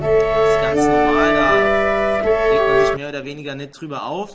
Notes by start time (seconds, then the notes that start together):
0.00 A3 A4 C#5 E5
0.72 D4 D5 F#5
1.14 E5
1.47 G3 B4
2.23 A3 A4 C#5
2.57 G4